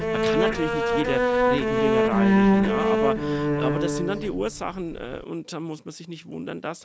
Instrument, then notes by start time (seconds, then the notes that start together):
cello
0.00 A3
0.53 A#3
1.05 B3
1.59 A3
2.11 G3
2.67 A3
3.16 D3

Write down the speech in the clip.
man kann natürlich nicht jede Regenrinne reinigen, ja, aber, aber das sind dann die Ursachen äh, und da muss man sich nicht wundern, dass